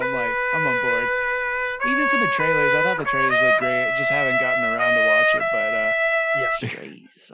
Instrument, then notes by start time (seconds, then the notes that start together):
trumpet
0.00 B4
1.80 C#5
2.38 B4
3.05 C#5
3.29 D#5
3.60 E5
4.78 D#5
5.39 E5